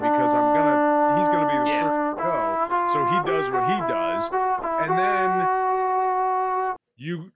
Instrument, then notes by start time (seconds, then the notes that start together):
trombone
0.00 D4
2.18 E4
2.70 F4
3.26 G4
3.52 F#4
3.79 E4
4.32 F#4
4.62 E4
4.88 F#4